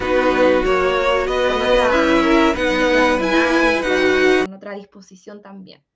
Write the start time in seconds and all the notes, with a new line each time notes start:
0.00 B3 D#4 F#4 B4
0.64 A#3 F#4 C#5
1.27 B3 B4 D#5
1.89 C#4 E4 E5
2.22 A#4
2.53 B3 D#4 B4 F#5
3.18 E4 G#5
3.82 D#4 F#4 F#5